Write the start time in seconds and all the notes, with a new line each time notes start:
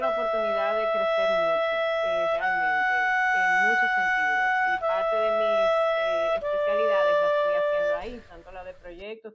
0.00 E5
2.39 F#5
4.80 E5
6.41 D5